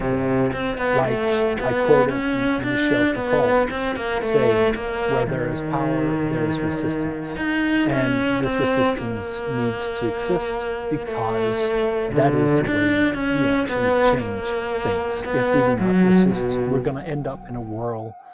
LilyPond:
\new Staff \with { instrumentName = "cello" } { \time 4/4 \tempo 4 = 114 c4 c'8 b8 a4 b4 | cis'4 d'4 b4 c'8 ais8 | a4 ais4 dis2~ | dis2 dis'4 cis'4 |
c'4 ais2.~ | ais4 a2 d4 | d'4 cis'4 b4 ais4~ | ais4 b4 fis4 b,4 | }